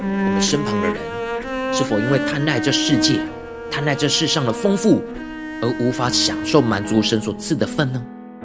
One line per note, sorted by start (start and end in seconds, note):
0.00 0.47 G3
0.49 0.95 G#3
0.95 1.42 A#3
1.43 1.89 C4
1.89 2.36 D4
2.37 3.27 D#4
3.27 5.14 A#3
5.17 7.05 D#4